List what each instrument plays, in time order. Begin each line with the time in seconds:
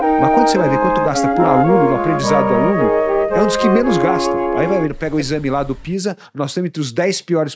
0.00 bassoon D#4, saxophone D#4, flute A#4 G5
0.53 bassoon G#3, flute C5 G#5
1.08 bassoon C#4, saxophone C#4, flute G#4 F5
1.34 bassoon C4, saxophone D#4
1.63 bassoon A#3, saxophone F4, flute C#5
1.94 bassoon G#3
2.20 bassoon G3, saxophone A#4, flute D#5
2.74 bassoon D#3, saxophone G#4
3.04 saxophone G4
3.27 bassoon G#3, saxophone G#4, flute C5
3.57 saxophone F#4
3.82 bassoon C#3, saxophone F4, flute G#4 C#5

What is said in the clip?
Mas quando você vai ver quanto gasta por aluno no aprendizado do aluno, é um dos que menos gasta. Aí vai ver, pega o exame lá do PISA, nós estamos entre os 10 piores